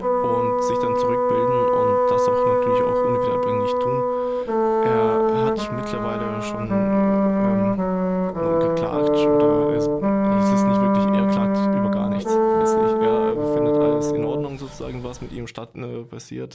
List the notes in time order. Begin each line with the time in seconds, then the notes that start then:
0.00 B3
4.46 A3
5.56 G#3
6.68 G3
7.76 F#3
8.33 E3
8.90 D3
10.00 G3
12.23 A3
13.33 D3